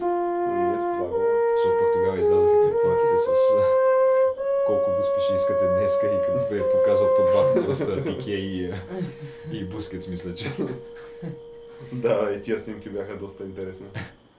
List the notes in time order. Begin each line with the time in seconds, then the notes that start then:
0.00 F4
1.11 A#4
2.18 G#4
2.70 A#4
3.25 C5
4.36 C#5
6.57 C5
7.63 A#4